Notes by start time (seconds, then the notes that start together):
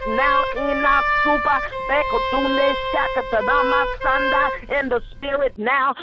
0.00 C5
0.55 D5
1.71 C5
3.39 B4
4.00 C5